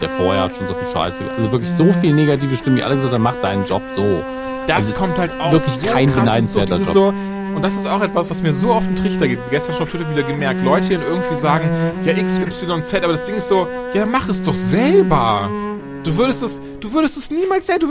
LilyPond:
\new Staff \with { instrumentName = "cello" } { \time 4/4 \tempo 4 = 114 c'4 b4 c'4 f4 | f'8 e'8 d'8 c'8 b4 c'4~ | c'4 b4 c'4 c4 | g2.~ g8. fis16~ |
fis4.~ fis16 b4 ais4 fis16~ | fis8. b4 e4 fis4 b16~ | b2. fis4~ | fis4 gis4 cis2 | }